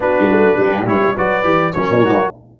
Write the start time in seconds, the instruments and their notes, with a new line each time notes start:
0.00 tuba B3, trombone D4, horn F#4, trumpet B4
0.31 tuba A3
0.56 tuba G3, horn G4
0.86 trombone E4, trumpet C#5
1.15 tuba F#3, trombone F#4, horn B4, trumpet D5
1.43 tuba E3, trombone G4
1.73 tuba F#3, trombone C#4, horn A#4, trumpet C#5
2.04 trombone F#4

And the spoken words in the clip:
in diameter to hold up